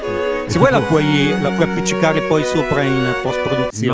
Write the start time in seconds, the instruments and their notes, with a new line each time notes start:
0.00 cello B3, viola F4, violin G#4 C#5
0.25 viola D#4
0.47 cello A#3, viola C#4, violin C#5 F#5
0.70 cello G#3, violin B4
0.96 cello F#3, violin A#4
1.18 violin G#4
1.41 violin A#4
1.88 viola F#4, violin C#5
2.30 cello B3, violin B4 D#5
2.57 violin E5
2.81 cello A#3, violin C#5 F#5
3.24 cello B3, violin B4 D5